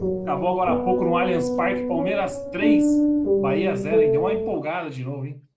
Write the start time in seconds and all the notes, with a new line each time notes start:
0.00 F#3
0.67 B3
1.96 C#4
2.60 D4
3.25 G3
3.89 A3